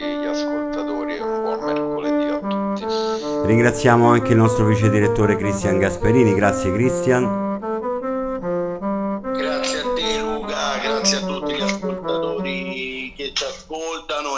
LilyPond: \new Staff \with { instrumentName = "bassoon" } { \time 4/4 \tempo 4 = 150 d'2. a4 | d4 d'4 g4 a4 | d2 d'8 c'8 b4 | c'8 ais8 a8 g8 f4 ais4 |
c'4 f4 g4 a8 b8 | c'4 f4 g4 c'4~ | c'8 b8 a4 gis4 a8 g8 | fis8 d8 g8 fis8 e4 fis4 | }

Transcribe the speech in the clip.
gli ascoltatori. Un buon mercoledì a tutti. Ringraziamo anche il nostro vice direttore Cristian Gasperini. Grazie, Cristian. Grazie a te, Luca. Grazie a tutti gli ascoltatori che ci ascoltano